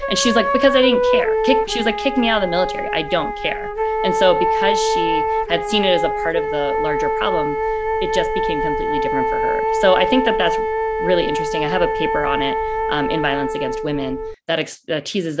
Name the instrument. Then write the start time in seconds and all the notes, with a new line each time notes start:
flute
0.00 C#5
0.81 B4
1.23 A4
1.67 G#4
3.76 A4
5.47 G#4
6.33 A4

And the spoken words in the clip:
And she's like because i didn't care. Kick she was like kick me out of the military. I don't care. And so because she had seen it as a part of the larger problem it just became completely different for her. So i think that that's really interesting. I have a paper on it um, in violence against women that ex- uh, teases